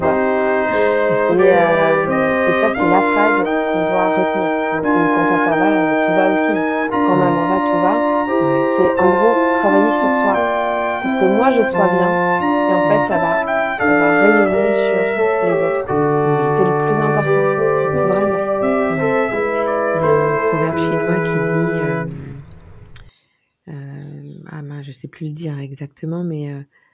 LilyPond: <<
  \new Staff \with { instrumentName = "trumpet" } { \time 4/4 \tempo 4 = 87 c''2 d''4 dis''4 | f''4 g''2 gis''4 | g''4. gis''8 ais''2~ | ais''4 a''2 g''4~ |
g''4 a''4 ais''4 a''8 g''8 | f''4 e''2 d''4~ | d''2. e''4~ | e''8 d''8 c''4 b'2 | }
  \new Staff \with { instrumentName = "horn" } { \time 4/4 g'4 c''4 b'4 c''4 | ais'1~ | ais'2. d''4 | c''2 d''2 |
c''2 d''4 e''4 | d''2 cis''4 a'4~ | a'4 b'8 c''8 d''4. c''8 | b'4. a'8 gis'2 | }
  \new Staff \with { instrumentName = "trombone" } { \time 4/4 dis'2 g'2 | f'4 dis'2 f'4 | dis'2 f'2 | g'4 f'2. |
e'4 f'2 e'4 | a'4 ais'4 a'8 g'8 fis'4~ | fis'4 g'2~ g'8 a'8 | e'1 | }
  \new Staff \with { instrumentName = "tuba" } { \time 4/4 c'4 gis4 g4 c'4 | d'4 dis'2 d'4 | dis'2 d'2 | e'4 f'8 e'8 d'8 c'8 ais4 |
c'4 f4 d'4 cis'4 | d'4 g4 a4 d4~ | d4 g8 a8 b8 g8 c'4 | gis4 a4 e2 | }
>>